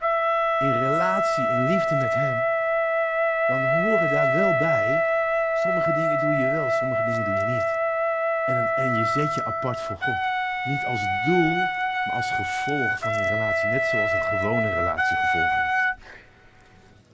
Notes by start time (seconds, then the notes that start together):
0.00 E5
10.00 F#5
13.01 E5
14.96 F#5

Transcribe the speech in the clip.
in relatie, in liefde met Hem, dan horen daar wel bij, sommige dingen doe je wel, sommige dingen doe je niet. En, en je zet je apart voor God. Niet als doel, als gevolg van je relatie. Net zoals een gewone relatie gevolgen heeft.